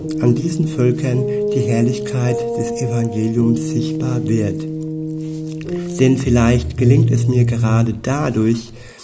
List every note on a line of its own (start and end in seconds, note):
0.00 1.11 D#3
1.11 2.23 G#3
2.23 3.37 A#3
3.37 5.63 D#3
5.66 6.23 F3
6.23 6.77 D#2
6.77 7.90 A#2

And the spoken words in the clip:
an diesen Völkern die Herrlichkeit des Evangeliums sichtbar wird. Denn vielleicht gelingt es mir gerade dadurch,